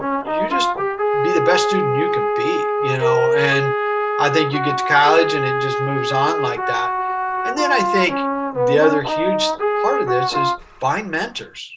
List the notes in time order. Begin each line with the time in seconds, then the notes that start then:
0.00 C#4
0.26 D#4
0.50 F4
0.77 G4
0.98 G#4
2.99 A#4
3.51 G#4
4.52 F#4
5.04 G#4
6.56 F#4
7.57 F4
8.08 C#4
8.53 B3
8.78 C#4
9.08 D#4
9.59 G#4
10.07 F#4
10.33 F4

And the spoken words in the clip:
you just be the best student you can be, you know, and I think you get to college and it just moves on like that. And then I think the other huge part of this is find mentors.